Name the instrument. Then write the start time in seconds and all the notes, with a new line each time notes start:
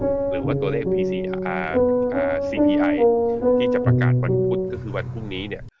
tuba
0.00 C#4
0.43 C#3
0.84 F#3
1.73 B3
2.12 C#4
2.56 D4
2.97 A#3
3.41 B3
3.85 B2
4.26 F#3